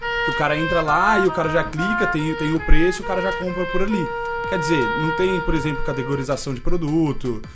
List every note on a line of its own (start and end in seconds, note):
0.01 0.44 A#4
0.45 0.85 C5
0.85 1.27 F4
1.27 1.70 D#4
1.77 2.17 F4
2.17 2.58 A#4
2.58 3.01 G#4
3.02 3.45 A#4
3.46 3.89 C5
3.89 6.26 A#4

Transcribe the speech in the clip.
Que o cara entra lá e o cara já clica, tem, tem o preço, o cara já compra por ali. Quer dizer, não tem, por exemplo, categorização de produto,